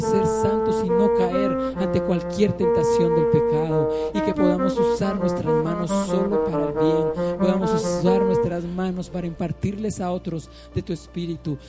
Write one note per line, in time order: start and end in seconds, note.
0.00 0.86 A3
0.86 1.29 A#3
1.29 1.73 C4
1.74 2.60 F3
2.60 3.66 A#3
3.66 4.10 D#3
4.13 4.35 D#4
4.35 4.57 D4
4.57 4.75 C4
4.75 4.96 A#3
5.02 5.18 G#3
5.18 5.40 F3
5.45 5.64 A#3
5.64 5.85 G#3
5.87 6.06 G3
6.06 6.28 F3
6.30 6.50 D#3
6.50 6.72 D3
6.74 7.15 D#3
7.15 7.37 F3
7.38 7.59 G3
7.60 7.81 A3
7.81 8.03 F3
8.04 8.47 A#3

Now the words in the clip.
ser santos y no caer ante cualquier tentación del pecado, y que podamos usar nuestras manos solo para el bien, podamos usar nuestras manos para impartirles a otros de tu espíritu.